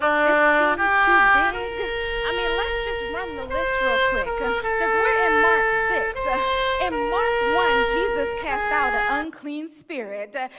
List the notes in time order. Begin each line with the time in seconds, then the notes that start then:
0.00 D4
0.77 G4
1.53 A#4
3.49 C5
4.25 A#4
4.63 A4
6.14 C5
6.91 A#4
8.48 G#4